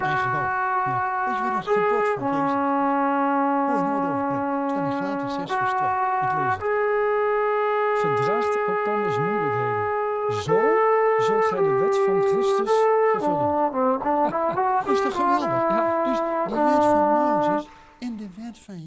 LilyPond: \new Staff \with { instrumentName = "trombone" } { \time 4/4 \tempo 4 = 109 fis'2. gis'4 | cis'1~ | cis'2 fis'2 | gis'1~ |
gis'2. a'4~ | a'4 g'2 a'4 | d'4 c'8 d'8 e'8 fis'8 g'8 f'8 | e'2 d'2 | }